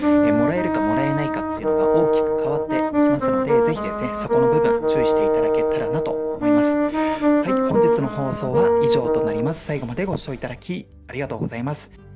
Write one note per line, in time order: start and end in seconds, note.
0.00 0.53 D4
0.54 1.60 D#4
1.61 2.67 D#3
2.67 2.92 D#4
2.92 3.18 D4
3.20 3.46 C4
3.47 3.73 A#3
3.74 4.27 G#3
4.28 4.80 A#3
4.80 6.39 D#3
6.39 6.92 D4
6.92 7.18 D#4
7.20 7.45 D4
7.45 7.72 C4
7.72 7.98 A#3
7.98 8.51 G#3
8.51 9.02 A#3
9.02 9.55 D#3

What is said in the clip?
え、もらえるかもらえないかっていうのが大きく変わってきますので、ぜひですね、そこの部分注意していただけたらなと思います。はい、本日の放送は以上となります。最後までご視聴いただきありがとうございます。